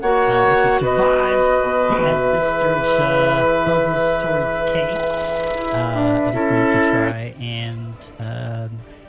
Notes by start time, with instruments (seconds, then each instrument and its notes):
0.00 bassoon A#3, clarinet F#4, oboe C#5, flute F#5
0.81 bassoon B3, oboe B4, flute D#5
1.61 bassoon B2
1.99 flute E5
2.38 bassoon E3, clarinet G#4
5.54 bassoon E4
5.94 bassoon D4
6.32 bassoon C#4, clarinet E4, oboe A4